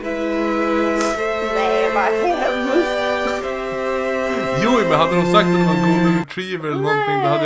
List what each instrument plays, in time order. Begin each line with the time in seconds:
0.00 cello G#3, viola E4, violin B4 E5
1.15 cello A3, viola A4, violin C5
2.27 cello B3, viola G4, violin D5 G5
3.41 cello C4, violin C5 E5
5.10 cello F3, viola F4, violin A5
5.68 viola E4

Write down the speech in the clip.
Nej, vad hemskt. Jo, men hade de sagt att det var en golden retriever eller någonting då hade